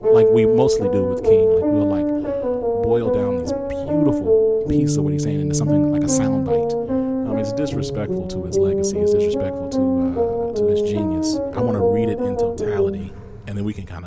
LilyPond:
\new Staff \with { instrumentName = "tuba" } { \time 4/4 \tempo 4 = 148 a2 b4 a4 | d'4. cis'8 b8 ais4 b8~ | b8 cis'4 d'4 a4 d8~ | d2 d'4 c'4 |
ais4 c'4 cis'4 cis4 | fis4 g4 gis4 cis'4 | c'4 ais4 gis4 dis'4 | cis'8 b8 ais4 b8 ais8 gis8 g8 | }